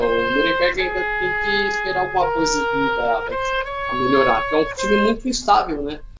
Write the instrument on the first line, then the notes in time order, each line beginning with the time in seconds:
oboe
0.00 C5
0.78 G#4
2.21 A#4
3.30 C5
3.65 C#5
4.77 C5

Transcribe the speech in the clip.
O Nuremberg ainda tem que esperar alguma coisa vir da, da equipe a melhorar. É um time muito instável, né?